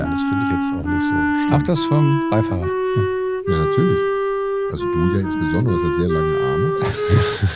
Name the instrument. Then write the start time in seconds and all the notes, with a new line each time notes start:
clarinet
0.00 C#4
0.82 D4
1.72 E4
2.58 F#4
3.43 G4
4.76 F4
5.19 D#4
5.64 F4
6.06 G4
6.93 G#4